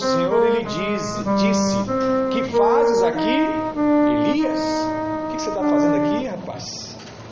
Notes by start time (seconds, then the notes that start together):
0.01 C4
0.29 A#3
0.64 G#3
1.24 G3
1.86 C4
2.52 A#3
3.13 D#4
3.74 D4
4.37 D#4
5.59 D4